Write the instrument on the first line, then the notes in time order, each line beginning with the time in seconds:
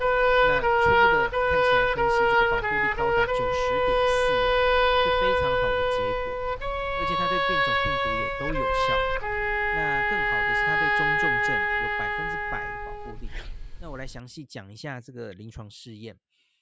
oboe
0.00 B4
0.62 A#4
1.32 B4
1.96 A#4
2.62 G#4
2.96 A#4
3.27 B4
6.60 C#5
8.53 C5
9.21 G#4